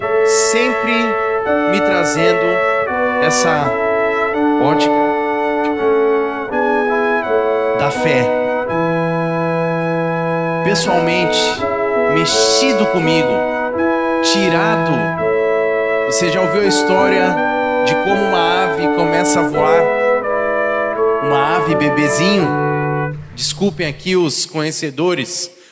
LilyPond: <<
  \new Staff \with { instrumentName = "trumpet" } { \time 4/4 \tempo 4 = 83 e''2 fis''4 e''4 | d''4 e''4 fis''2~ | fis''4 gis''4 fis''2 | gis''2. fis''4 |
e''4 fis''2 gis''4~ | gis''4 e''2 fis''4 | g''2 fis''4 e''4 | d''4 cis''4 d''4 b'4 | }
  \new Staff \with { instrumentName = "horn" } { \time 4/4 cis''2 d''4 cis''4 | b'4 a'2.~ | a'4 gis'4 cis''4 b'4~ | b'2.~ b'8 a'8 |
gis'4 cis''4 b'2~ | b'4 cis''2 a'4 | b'4 a'2 b'4~ | b'4 a'2. | }
  \new Staff \with { instrumentName = "trombone" } { \time 4/4 a'1 | fis'4 e'4 d'2 | cis'4 d'8 e'4. dis'4 | e'2. dis'4 |
e'2 dis'4 e'4~ | e'2. d'4~ | d'4 e'4 d'4 b4 | e'2 d'8 e'8 fis'4 | }
  \new Staff \with { instrumentName = "tuba" } { \time 4/4 a2 d'4 a4 | b4 cis'4 d'2 | a4 b4 a4 b4 | e2. b4 |
cis'8 b8 a4 b4 e'4 | e4 a2 d'8 c'8 | b4 cis'4 d'4 gis4~ | gis4 a4 fis4 d4 | }
>>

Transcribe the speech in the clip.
sempre me trazendo essa ótica da fé. Pessoalmente, mexido comigo, tirado. Você já ouviu a história de como uma ave começa a voar, uma ave bebezinho. Desculpem aqui os conhecedores,